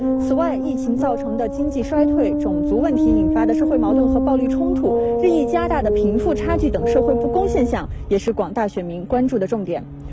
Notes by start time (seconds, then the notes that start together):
0.00 C4
0.98 C#4
1.94 D4
2.91 D#4
3.87 C4
4.85 A#3
5.80 G#3
6.79 A#3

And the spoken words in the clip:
此外，疫情造成的经济衰退、种族问题引发的社会矛盾和暴力冲突、日益加大的贫富差距等社会不公现象，也是广大选民关注的重点。